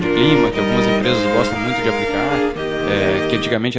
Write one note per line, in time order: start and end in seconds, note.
0.00 0.53 A#2
0.00 0.50 D4
0.00 0.51 F4
0.00 0.52 A#4
0.50 1.04 G3
0.50 2.02 D#4
0.50 1.01 A#4
0.50 1.02 D#5
1.01 1.52 G#3
1.01 1.51 C5
1.01 2.55 F5
1.52 1.77 A#3
1.52 2.28 A#4
1.81 2.04 G#3
2.04 2.55 A#3
2.04 2.54 D4
2.28 2.54 G#4
2.54 3.53 D#3
2.54 3.53 A#3
2.54 3.53 G4
2.54 3.53 D#5